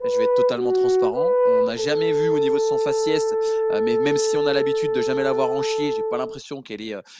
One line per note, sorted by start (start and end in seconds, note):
0.00 0.54 B4
0.54 1.13 F#4
1.13 1.71 B4
1.75 6.42 A4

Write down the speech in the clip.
Je vais être totalement transparent. On n'a jamais vu au niveau de son faciès, euh, mais même si on a l'habitude de jamais la voir en chier, j'ai pas l'impression qu'elle est euh,